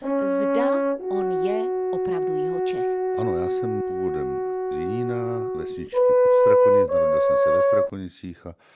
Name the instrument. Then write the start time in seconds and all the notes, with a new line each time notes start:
horn
0.02 C#4
0.99 F#4
5.92 B4
6.88 C#5